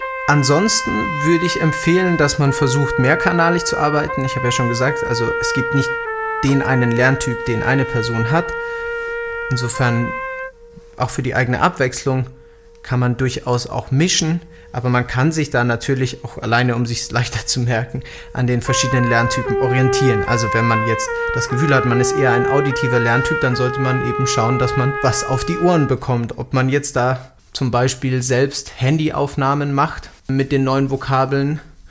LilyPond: \new Staff \with { instrumentName = "trumpet" } { \time 4/4 \tempo 4 = 74 c''2. ais'4~ | ais'4 c''4 ais'4. a'8 | ais'1 | c''4 ais'2.~ |
ais'1~ | ais'2. c''4 | g'4 c''4 ais'8 gis'8 g'4 | ais'4 gis'2. | }